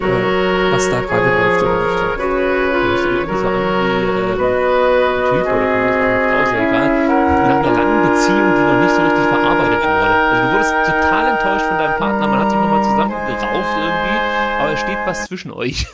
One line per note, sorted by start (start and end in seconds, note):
0.00 1.09 F#3
0.00 1.08 F#4
0.00 1.07 A#4
0.00 4.36 C#5
1.07 2.15 F3
1.07 1.62 G#4
1.07 2.17 G#4
1.65 2.18 A#4
2.15 3.24 C#3
2.15 2.70 F#4
2.15 3.27 B4
2.70 3.25 F4
3.27 4.37 F#3
3.27 6.56 F#4
3.27 4.36 A#4
4.37 5.45 B3
4.37 5.44 B4
4.37 6.57 D#5
5.44 6.52 C4
5.44 7.08 G#4
6.52 7.61 C#4
6.52 7.64 E4
6.52 7.08 E5
7.08 13.08 A#4
7.08 7.62 F#5
7.62 9.80 D4
7.62 9.82 F4
7.62 9.81 G#5
9.81 11.99 D#4
9.81 15.26 D#4
9.81 11.99 G5
11.99 13.08 G3
11.99 13.08 A#5
13.08 15.26 G#3
13.08 15.26 C5
13.08 15.26 G#5